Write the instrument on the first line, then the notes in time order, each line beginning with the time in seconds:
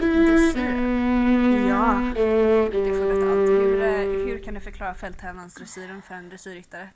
viola
0.00 E4
0.55 B3
2.15 A3
2.72 G3